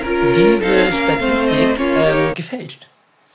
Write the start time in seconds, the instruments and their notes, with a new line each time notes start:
0.00 cello C#4, viola F4, violin A#4
0.06 violin A#4
0.59 cello C4, viola D#4, violin A4 F5
0.90 cello A#3, viola C#4, violin A#4
1.19 cello A3, viola C4, violin C5
1.46 violin D#5
1.75 cello A#3, viola C#4, violin F4 C#5
2.05 viola D#4, violin G4